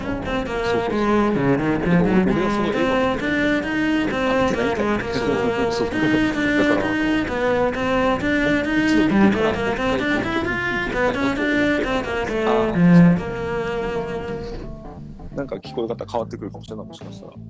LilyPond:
\new Staff \with { instrumentName = "cello" } { \time 4/4 \tempo 4 = 132 cis'8 c'8 ais4 gis4 cis8 dis8 | f8 fis8 gis4 c'4 d'4 | dis'4 c'4 ais8 gis8 ais4~ | ais4 dis'4 d'4 dis'4 |
b4 c'4 d'4 dis'4 | g8 a8 ais8 c'8 d'8 e'8 f'4 | b8 cis'8 d'4 c'8 ais8 a4 | f4 ais2. | }